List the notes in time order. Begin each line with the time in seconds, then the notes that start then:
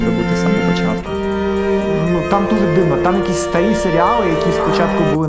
0.00 F3 C4 A4 F5
1.03 G3 G4 A#4 D#5
2.08 A3 F4 C5
3.09 A#3 A#4 D5
4.15 A3 G4
4.64 G3 D#5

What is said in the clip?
би бути з самого початку. Ну, Там дуже дивно. Там якісь старі серіали, які спочатку були